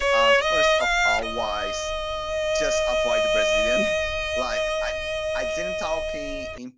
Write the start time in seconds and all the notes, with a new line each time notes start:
0.00 C#5
0.41 D#5
0.80 F5
1.22 D#5